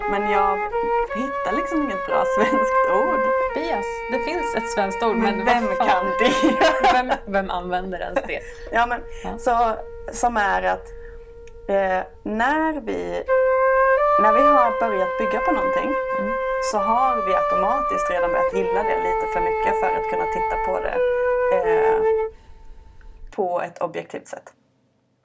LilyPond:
\new Staff \with { instrumentName = "flute" } { \time 4/4 \tempo 4 = 86 gis'4 ais'8 cis''4. c''4~ | c''4 ais'2. | c''2 ais'2~ | ais'1~ |
ais'2. c''4 | d''4 c''2. | d''2 c''8 ais'8 a'4~ | a'2 b'4 a'4 | }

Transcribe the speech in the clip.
Men jag hittar liksom inget bra svenskt ord. Bias. Det finns ett svenskt ord Men, men, vem kan det? Vem, vem använder ens det? ja, men, Ja. Så, som är att eh, när, vi, när vi har börjat bygga på någonting Mm. så har vi automatiskt redan börjat gilla det lite för mycket för att kunna titta på det eh, på ett objektivt sätt.